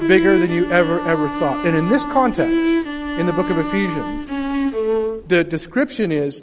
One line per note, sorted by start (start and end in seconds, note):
0.00 0.47 E4
0.47 2.36 D4
2.36 2.84 E4
2.84 4.26 D4
4.27 4.72 C#4
4.72 5.19 A3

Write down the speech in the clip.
bigger than you ever, ever thought. And in this context, in the book of Ephesians, the description is